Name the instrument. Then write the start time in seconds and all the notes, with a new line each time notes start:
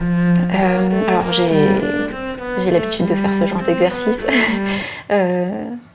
cello
0.00 F3
0.61 A#3
0.91 A3
1.20 A#3
1.50 G3
1.80 D4
2.11 C4
2.38 B3
2.69 A3
2.98 G3
3.60 C4
3.88 B3
4.20 A3
4.49 G3